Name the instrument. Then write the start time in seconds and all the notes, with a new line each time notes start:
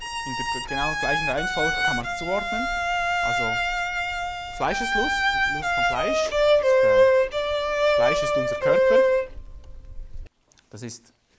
violin
0.00 A#5
0.68 G#5
1.37 F#5
2.03 F5
4.68 G5
5.62 F5
5.95 D#5
6.31 D5
6.62 C5
7.32 D5
8.60 C5